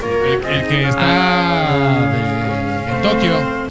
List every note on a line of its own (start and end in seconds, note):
0.00 0.39 A#3
0.00 0.20 F4
0.00 0.41 A#4
0.00 0.42 C#5
0.20 0.41 F#4
0.39 0.81 C4
0.39 0.59 F4
0.39 2.87 G#4
0.39 0.82 D#5
0.59 0.80 D#4
0.81 1.62 C#4
0.81 2.90 C#4
0.81 3.69 F5
1.62 2.45 C#3
2.48 2.89 C#4
2.87 3.69 A3
2.87 3.69 C4
2.87 3.69 C5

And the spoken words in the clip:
Sí. El, el que está de, en Tokio.